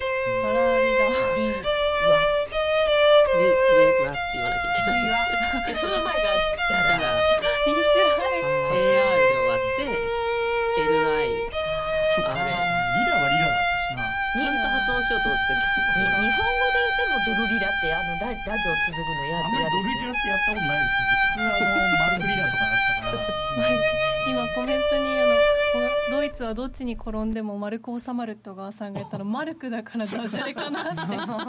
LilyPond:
\new Staff \with { instrumentName = "violin" } { \time 4/4 \tempo 4 = 73 c''2 d''4 dis''8 d''8 | c''4 f''2 dis''4 | f''8 dis''8 d''4 c''2 | ais'2 dis''4 f''4~ |
f''4 g''2.~ | g''2~ g''8 gis''8 ais''4~ | ais''8 gis''8 g''4 f''4 g''4 | dis''2 d''2 | }